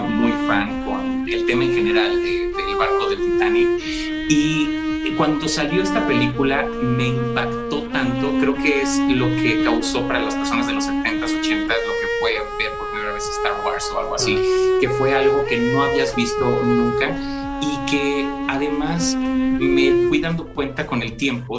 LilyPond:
\new Staff \with { instrumentName = "viola" } { \time 4/4 \tempo 4 = 95 d'4 c'4 f'2 | g'4 f'4 dis'2~ | dis'4 d'4 ais2~ | ais8 c'4 cis'4 dis'4 cis'8~ |
cis'4. dis'4 ais'4 gis'8~ | gis'2~ gis'8 fis'4 gis'8~ | gis'8 ais'4 gis'4. cis'4~ | cis'2 c'4 f'4 | }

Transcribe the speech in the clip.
muy fan con el tema en general del barco del Titanic y cuando salió esta película me impactó tanto, creo que es lo que causó para las personas de los 70s, 80s lo que fue ver por primera vez Star Wars o algo así, ah. que fue algo que no habías visto nunca y que además me fui dando cuenta con el tiempo